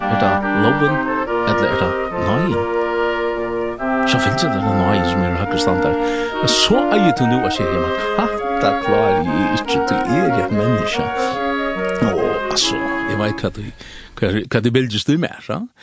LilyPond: <<
  \new Staff \with { instrumentName = "flute" } { \time 4/4 \tempo 4 = 143 g'4 ais'4 c''4 d''4 | dis''2 d''2~ | d''4 e''2 f''4~ | f''2. dis''4 |
f''4 fis''4 dis''2 | f''4 g''4 gis''4 fis''4 | f''4 dis''4 fis''4 f''8 dis''8~ | dis''2 cis''2 | }
  \new Staff \with { instrumentName = "oboe" } { \time 4/4 d'4 g'4. a'8 ais'4~ | ais'4 a'4 ais'2~ | ais'4 g'2 a'4~ | a'4 ais'2.~ |
ais'2 c''2 | cis''2 c''4 ais'4 | gis'8 ais'8 c''4 cis''2~ | cis''4 c''4 gis'2 | }
  \new Staff \with { instrumentName = "clarinet" } { \time 4/4 ais4 d'4 dis'4 f'4 | g'4 f'2.~ | f'4 c'2.~ | c'4 d'2 fis'4 |
f'4 dis'4 g'4 gis'4~ | gis'4 ais'4 dis'4 cis'8 dis'8 | f'8 fis'8 gis'4 ais'4 gis'4 | ais'4 gis'8 fis'8 e'2 | }
  \new Staff \with { instrumentName = "bassoon" } { \time 4/4 g2 c4 ais,4 | c'4 f4 ais2 | ais,4 c2 f4~ | f4 ais2 dis'4 |
d'4 dis'4 c'4 gis4 | cis'4 ais4 gis4 ais8 c'8 | cis'4 gis4 ais8 c'8 cis'4 | fis4 gis4 cis2 | }
>>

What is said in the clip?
Er det loven, eller er det nøyen? Så finnes det denne nøyen som er hakre standard. Men så er jo til nå å si, ja, men hatta klar jeg ikke, du er et menneske, Og altså, jeg vet hva du, hva, hva du bildes du med, ja?